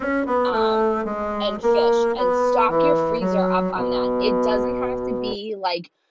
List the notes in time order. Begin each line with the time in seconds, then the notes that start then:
0.00 C#4
0.26 B3
0.52 A3
1.04 G#3
1.62 A#3
2.16 B3
2.68 E3
3.20 F#3
3.75 B2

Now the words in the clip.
um, and fish, and stock your freezer up on that. It doesn't have to be like